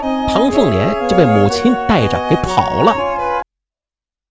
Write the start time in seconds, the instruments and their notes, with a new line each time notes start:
0.00 tuba C4, trombone D#4, violin D#5, flute G#5
0.48 tuba C#4, trombone G#4, violin C#5, flute E5
0.99 tuba B3, flute F5
1.47 tuba A#3, trombone F#4, flute F#5
1.96 tuba B3, violin D#5, flute G#5
2.44 tuba F#3, violin C#5, flute A#5
2.94 tuba C#4, trombone F4, flute G#5
3.18 violin B4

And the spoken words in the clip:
唐凤莲就被母亲带着给跑了。